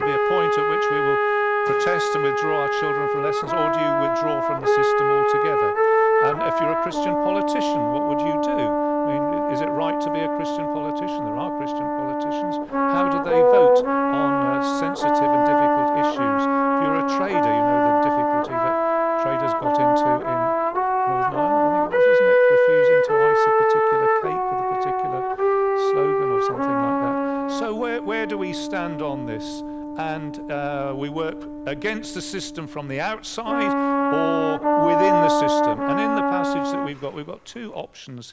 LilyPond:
\new Staff \with { instrumentName = "trombone" } { \time 4/4 \tempo 4 = 52 gis'2. e'4 | gis'4 a'8 e'8 d'2~ | d'2. cis'8 b8 | cis'4 d'4 cis'4 d'4 |
e'4 d'8 e'8 fis'8 d'8 b'4 | a'4 fis'4 g'4 cis'4 | d'1~ | d'4 cis'4 d'4 cis'4 | }